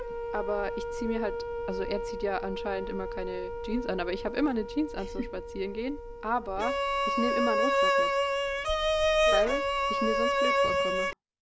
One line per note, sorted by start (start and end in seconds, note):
0.00 6.58 A#4
6.60 8.64 C#5
8.64 9.46 D#5
9.47 11.12 C#5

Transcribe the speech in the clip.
aber ich ziehe mir halt also er zieht ja anscheinend immer keine Jeans an, aber ich habe immer eine Jeans an zum Spazierengehen. Aber ich nehme immer einen Rucksack mit. Ja. Weil ich mir sonst blöd vorkomme.